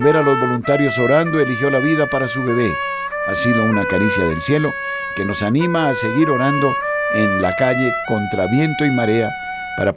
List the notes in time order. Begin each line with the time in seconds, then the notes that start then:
0.00 A4
0.64 E5
1.24 D5
2.47 C#5
3.11 D5
3.72 B4
4.29 C#5
5.59 B4
6.20 C#5
6.81 D5
7.43 E5
8.04 F#5